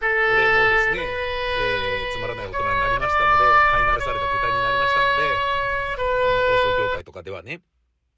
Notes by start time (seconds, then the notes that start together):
0.01 A4
0.96 B4
2.52 C#5
3.00 D5
3.99 C#5
5.97 B4